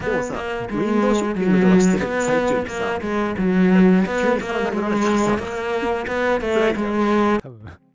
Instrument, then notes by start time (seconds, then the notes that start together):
cello
0.00 B3
0.35 A#3
0.70 G#3
1.35 F#3
1.98 B3
2.67 A#3
3.01 G#3
3.37 F#3
4.05 B3
4.40 A#3
4.72 G#3
5.38 A#3
6.07 B3
6.40 A3
6.76 G#3